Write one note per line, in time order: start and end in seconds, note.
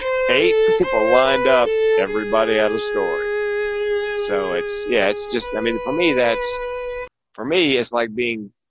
0.00 0.39 C5
0.39 0.81 A4
0.82 1.24 C5
1.24 1.64 B4
1.64 2.05 A4
2.06 5.39 G#4
5.40 7.07 B4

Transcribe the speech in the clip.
eight people lined up. Everybody had a story. So it's, yeah, it's just, I mean, for me, that's, for me, it's like being